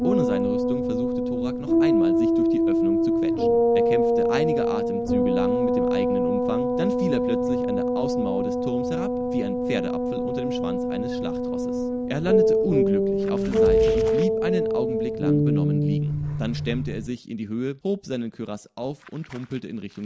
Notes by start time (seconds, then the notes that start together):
0.00 B3
1.67 E4
3.37 A#3
5.07 B3
12.27 A3
12.70 G3
13.52 A3
15.20 D3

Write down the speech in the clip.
Ohne seine Rüstung versuchte Thorak noch einmal, sich durch die Öffnung zu quetschen. Er kämpfte einige Atemzüge lang mit dem eigenen Umfang, dann fiel er plötzlich an der Außenmauer des Turms herab, wie ein Pferdeapfel unter dem Schwanz eines Schlachtrosses. Er landete unglücklich auf der Seite und blieb einen Augenblick lang benommen liegen. Dann stemmte er sich in die Höhe, hob seinen Kürass auf und humpelte in Richtung